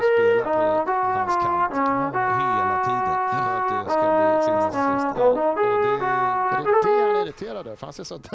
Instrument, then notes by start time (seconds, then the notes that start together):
trombone
0.00 A#4
0.44 D#4
0.86 F#4
1.27 F4
1.70 C#4
2.13 F#4
3.88 D#4
4.72 C#4
5.17 B3
5.35 D#4
5.56 G#4
5.99 F#4
6.64 G#4
6.73 A4
6.84 G#4